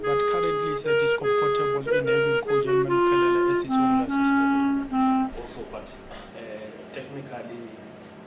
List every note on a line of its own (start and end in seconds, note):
0.00 0.81 G#4
0.83 1.20 A#4
1.20 1.81 G#4
1.85 1.91 A#4
1.85 2.01 B4
2.03 2.44 A#4
2.45 2.64 G#4
2.64 2.84 F#4
2.86 3.65 F4
3.65 4.05 C4
4.05 4.86 C#4
4.89 5.29 C4